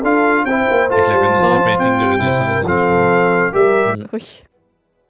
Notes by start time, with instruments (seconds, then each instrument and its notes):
0.00 tuba D4, trombone F4, horn A4, trumpet F5
0.45 tuba C4, trombone E4, horn C5, trumpet G5
0.70 tuba A#3
0.89 tuba A3, trombone F4, trumpet A5
1.12 tuba G3
1.38 tuba F3
1.78 tuba C4, trumpet G5
2.00 horn G4
2.19 tuba C3, trombone E4, horn C5
2.46 horn A#4
2.61 tuba F3, trombone C4, horn A4, trumpet F5
3.52 tuba G3, trombone G4, horn A#4, trumpet E5